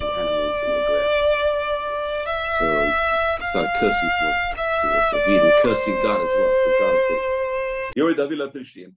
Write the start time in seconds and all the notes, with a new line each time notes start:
0.00 D5
2.26 E5
3.40 F5
4.56 E5
5.13 D5
5.66 C5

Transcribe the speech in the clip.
the animals in the ground. So he started cursing towards towards David and cursing God as well, the God of David. And